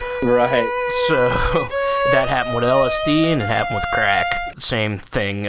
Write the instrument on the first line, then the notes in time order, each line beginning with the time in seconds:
violin
0.00 B4
1.70 C#5
2.23 D#5
3.39 F5